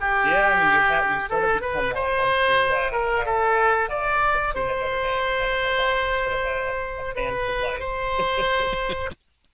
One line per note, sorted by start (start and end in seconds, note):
0.00 1.29 G4
1.29 1.61 A4
1.61 1.94 B4
1.94 2.92 C5
2.92 3.24 A#4
3.25 3.90 A4
3.90 4.54 D5
4.54 7.15 C5
7.15 7.79 B4
7.79 9.09 C5